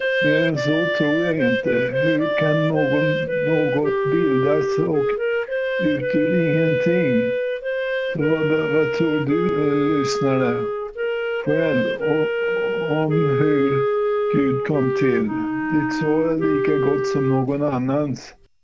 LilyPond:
\new Staff \with { instrumentName = "clarinet" } { \time 4/4 \tempo 4 = 110 c''4 d''4. c''8 b'8 c''8 | d''4 c''4 b'4 g'4~ | g'4 gis'8 ais'8 c''4 b'4~ | b'2 c''4 ais'4~ |
ais'4 gis'2. | ais'4 c''4 ais'2 | gis'2. g'4 | dis'2 g'2 | }